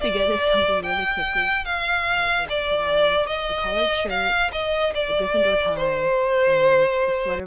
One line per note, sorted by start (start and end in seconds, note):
0.00 0.82 D5
0.83 1.64 G5
1.64 2.47 F5
2.49 3.26 D5
3.26 4.08 D#5
4.09 4.50 F5
4.52 4.93 D#5
4.94 5.76 D5
5.76 7.40 C5